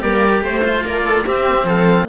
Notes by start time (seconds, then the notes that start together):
0.00 G3 G4 A#4 D5
0.41 A3 C5
0.63 F4
0.84 A#3 A#4 D5
1.05 A4
1.25 C4 G4 E5
1.63 F3 A4 F5